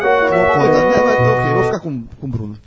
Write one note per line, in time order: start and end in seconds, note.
0.00 0.59 A#3
0.00 1.74 F#4
0.00 0.58 C#5
0.00 0.29 F#5
0.31 0.59 E5
0.59 1.16 B3
0.59 1.45 B4
0.59 1.74 D#5
1.18 1.74 B2
1.49 1.74 A4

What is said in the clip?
correspondeu, conta. né? É, mas, ok, vou ficar com, com o Bruno.